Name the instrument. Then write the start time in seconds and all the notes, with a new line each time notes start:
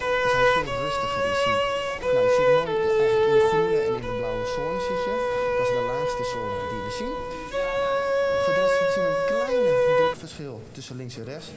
violin
0.00 B4
0.66 C#5
2.02 B4
2.65 A4
4.02 B4
7.51 C#5
9.48 B4